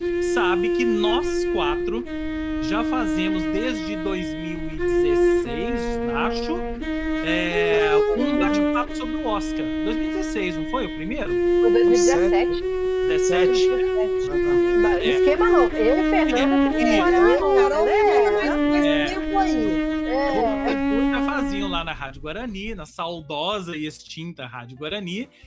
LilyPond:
\new Staff \with { instrumentName = "viola" } { \time 4/4 \tempo 4 = 88 f'2. dis'4~ | dis'2. f'4 | ais2 dis'4 gis'4 | d'4 dis'2.~ |
dis'8 f'2 fis'4.~ | fis'4 f'4 fis'8 f'8 dis'4 | cis'8 dis'8 f'8 g'8 gis'4 d'4 | dis'2 cis'2 | }